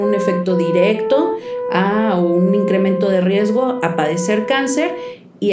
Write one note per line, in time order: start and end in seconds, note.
0.00 0.46 C5
0.46 0.93 B4
0.93 1.40 A4
1.40 1.87 B4
1.89 3.30 C5
3.30 5.17 B4